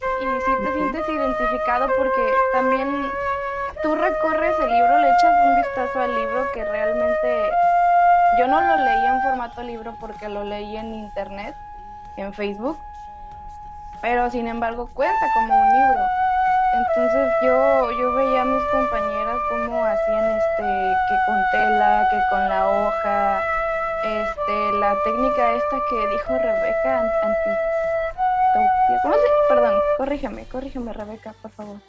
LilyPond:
\new Staff \with { instrumentName = "flute" } { \time 4/4 \tempo 4 = 64 c''4 dis''4 c''4 cis''4 | dis''4 f''4 cis''4 dis''4 | f''4 g''4 gis''2~ | gis''1 |
a''8 g''8 fis''4 e''4 d''4~ | d''4 e''4 fis''2 | e''2 d''2 | e''2 fis''4 d''4 | }